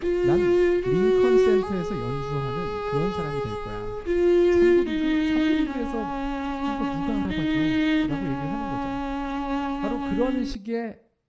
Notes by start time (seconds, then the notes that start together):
0.02 F4
0.82 F#4
1.62 G#4
4.06 F4
4.86 D#4
5.66 C#4
7.29 D#4
8.08 C#4